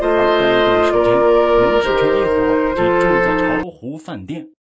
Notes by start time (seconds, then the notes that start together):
0.00 A3 F4 C5 D#5
0.91 A#3 A#4 D5
1.82 D#3 G4 C5
2.29 D#4
2.74 F3 F4 A4
3.21 D#4